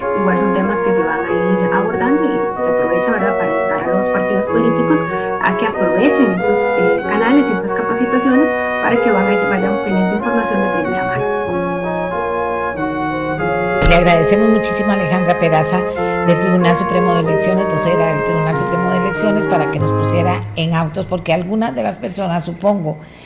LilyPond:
<<
  \new Staff \with { instrumentName = "trumpet" } { \time 4/4 \tempo 4 = 94 cis''1 | dis''4 e''4 dis''4 cis''4~ | cis''4 dis''4 f''4 fis''4 | cis''4 dis''4 f''4 fis''4 |
gis''4 fis''8 gis''2~ gis''8 | fis''4 f''4 dis''2~ | dis''4 f''8 dis''8 cis''4 dis''8 cis''8 | c''4 ais'2 gis'4 | }
  \new Staff \with { instrumentName = "horn" } { \time 4/4 gis'4 ais'4 b'4 ais'4 | b'4 cis''4 b'2 | ais'8 gis'8 fis'4 gis'4 ais'4~ | ais'4 b'2 cis''8 ais'8 |
cis''1~ | cis''8 c''8 cis''4 c''2~ | c''2 ais'2 | gis'2 g'4 dis'4 | }
  \new Staff \with { instrumentName = "trombone" } { \time 4/4 f'4. fis'8 gis'4 fis'4~ | fis'2. gis'4 | fis'8 e'8 dis'8 cis'8 b4 cis'4 | fis'2 gis'4 cis'8 dis'8 |
f'4 fis'4 cis'8 dis'8 f'4 | fis'4 gis'2.~ | gis'4 a'4 f'4 dis'4~ | dis'4 f'4 dis'8 cis'8 c'4 | }
  \new Staff \with { instrumentName = "tuba" } { \time 4/4 cis'8 c'8 ais4 f4 fis4 | b4 ais4 b4 e4 | fis4 b8 ais8 gis4 fis4~ | fis4 b4 ais8 gis8 ais8 fis8 |
cis'8 b8 fis8 gis8 f4 ais4 | dis4 f8 fis8 gis2~ | gis4 f4 ais8 gis8 g4 | gis4 cis4 dis4 gis,4 | }
>>